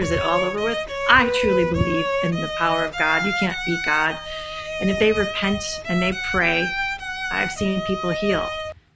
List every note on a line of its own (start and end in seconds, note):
0.01 0.57 C#5
0.57 0.86 D#5
0.88 1.17 C#5
1.17 1.74 B4
1.74 2.32 C#5
2.32 2.90 D#5
2.93 3.49 F5
3.49 4.07 F#5
4.09 5.84 D#5
5.84 6.12 E5
6.12 6.40 F#5
6.40 6.98 G5
6.98 7.56 F#5
7.56 8.72 D#5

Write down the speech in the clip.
Is it all over with? I truly believe in the power of God. You can't beat God. And if they repent and they pray, I've seen people heal.